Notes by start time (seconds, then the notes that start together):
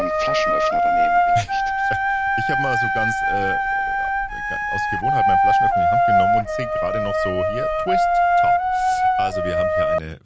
0.00 D#5
0.70 F5
1.47 G5
4.28 G#5
5.01 G5
5.70 F5
6.44 D#5
7.86 F5
8.57 F#5
9.30 D#5